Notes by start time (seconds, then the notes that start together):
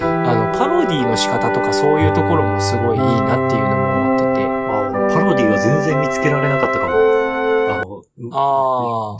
0.00 E3 E4 G4 B4
0.49 F#3
0.99 G3 D4
1.98 G2
2.94 C3 C4 E5
3.93 C4
4.92 G3 B3 D5
5.88 C4 E5
6.87 A3 A4 F#5